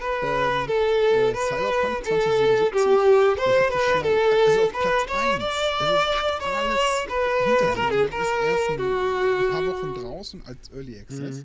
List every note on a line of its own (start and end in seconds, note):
0.00 0.67 B4
0.67 1.33 A4
1.33 2.01 B4
2.04 2.72 A4
2.72 3.37 G4
3.37 3.70 C5
3.70 4.03 B4
4.03 4.70 A4
4.73 5.07 B4
5.08 5.39 C#5
5.39 6.39 D5
6.39 7.07 C#5
7.09 7.75 B4
7.75 7.90 A#4
7.90 8.07 G#4
8.11 8.77 A#4
8.77 10.12 F#4